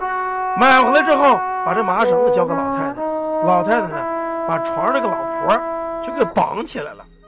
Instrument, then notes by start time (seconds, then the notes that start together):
trombone
0.00 F#4
1.97 B3
2.46 C#4
2.95 D#4
3.89 E4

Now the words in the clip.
买回来之后，把这麻绳子交给老太太，老太太呢，把床上这个老婆就给绑起来了，